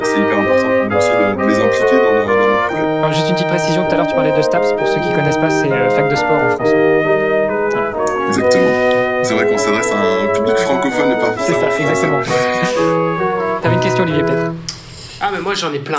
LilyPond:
<<
  \new Staff \with { instrumentName = "trumpet" } { \time 4/4 \tempo 4 = 132 dis''2 f''4 dis''4~ | dis''4 d''4 g''2~ | g''2 f''8 g''4.~ | g''8 f''2 dis''4.~ |
dis''8 b'4 cis''4 dis''4.~ | dis''8 e''2~ e''8 fis''4~ | fis''4 e''2 dis''4 | cis''2 b'2 | }
  \new Staff \with { instrumentName = "horn" } { \time 4/4 ais'4 c''4 d''4 c''4~ | c''4 ais'2.~ | ais'4 c''4. ais'8 gis'8 ais'8 | g'8 c''4 ais'8 gis'8 g'4 ais'8~ |
ais'8 gis'4 fis'2~ fis'8~ | fis'8 gis'4 a'8 cis''2 | b'8 a'8 gis'4 fis'4 b'4~ | b'4 ais'4 fis'4 gis'4 | }
  \new Staff \with { instrumentName = "trombone" } { \time 4/4 g'2 gis'4 g'4 | fis'4 f'4 dis'2~ | dis'1~ | dis'4. d'4 ais4 dis'8~ |
dis'4 e'8 dis'8 cis'8 b4.~ | b4 e'2. | dis'4 e'4 cis'4 fis'4 | gis'4 fis'8 e'8 dis'4 e'4 | }
  \new Staff \with { instrumentName = "tuba" } { \time 4/4 dis'4 c'4 b4 c'8 ais8 | a4 ais4 dis2 | dis'8 d'8 c'8 ais8 gis8 g8 f8 dis8~ | dis8 gis4 ais4 dis4 g8~ |
g8 gis4 ais4 b4.~ | b8 gis8 cis'8 b8 a8 gis8 a8 fis8 | b4 cis'4 ais4 b4 | e4 fis4 b,4 e4 | }
>>